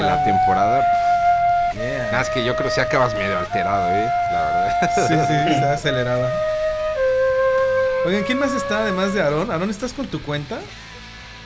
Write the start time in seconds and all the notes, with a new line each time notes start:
0.00 F#5
0.58 F5
1.75 D#5
3.49 F5
5.82 D#5
6.95 C5
8.10 C#5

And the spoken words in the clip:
la temporada. Yeah. Nada, es que yo creo que si acabas medio alterado, ¿eh? La verdad. Sí, sí, está acelerada. Oigan, ¿quién más está además de Aaron? Aaron, ¿estás con tu cuenta?